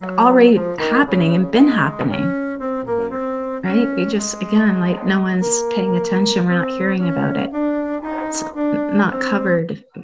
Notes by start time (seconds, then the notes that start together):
0.00 F#3
0.55 F3
0.77 D#3
1.06 C#3
1.53 G#3
2.09 C#4
2.59 C4
2.86 A#3
3.10 C4
3.62 C#4
4.17 G#3
5.39 A#3
6.47 C4
6.98 C#4
7.51 D4
8.02 D#4
8.54 D4
9.10 C4